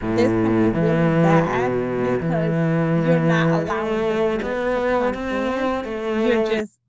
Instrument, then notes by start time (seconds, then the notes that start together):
cello
0.01 A2
0.74 E3
1.46 B2
2.20 E3
3.67 A3
4.42 B3
5.14 C4
5.84 A3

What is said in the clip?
this can be really bad because you're not allowing the good to come in. You're just